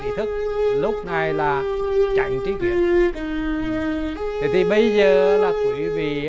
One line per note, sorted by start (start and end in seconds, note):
0.00 1.03 G#4
1.06 2.60 G4
2.60 3.12 F4
3.14 4.15 D#4
4.15 6.22 G#4